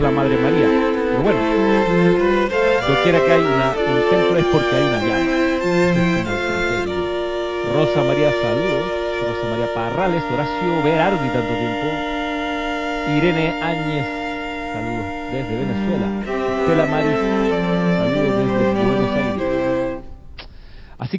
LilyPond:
<<
  \new Staff \with { instrumentName = "violin" } { \time 4/4 \tempo 4 = 96 a'2 c''2 | f''4 e''4 d''4 g''4~ | g''4 a''8 g''8 f''4 d''4~ | d''1 |
f''1~ | f''1~ | f''2 e''2 | d''4. c''8 d''4 c''4 | }
  \new Staff \with { instrumentName = "violin" } { \time 4/4 e'2 a'4. b'8 | c''8 d''8 c''8 ais'8 a'4 d''4 | c''2. ais'4~ | ais'1~ |
ais'1~ | ais'1~ | ais'2 g'4 a'4~ | a'4 g'2. | }
  \new Staff \with { instrumentName = "viola" } { \time 4/4 c'2 e'4 f'4 | a'8 g'4. f'2 | e'4 f'8 e'8 f'2~ | f'1 |
d'1~ | d'1~ | d'2 c'2~ | c'2 b4 e'4 | }
  \new Staff \with { instrumentName = "cello" } { \time 4/4 a8 b8 c'8 b8 a8 g8 f8 g8 | a8 b8 c'8 cis'8 d'8 c'8 ais4 | c'4 f4 a4 ais4~ | ais1~ |
ais1~ | ais1~ | ais4 g4 c'8 b8 a8 g8 | f4 g2 c4 | }
>>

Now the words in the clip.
la Madre María. Pero bueno, doquiera que hay una, un templo es porque hay una llama. Ese es como el criterio. Rosa María, saludos. Rosa María Parrales, Horacio Berardi, tanto tiempo. Irene Áñez, saludos desde Venezuela. Estela Maris, saludos desde Buenos Aires. Así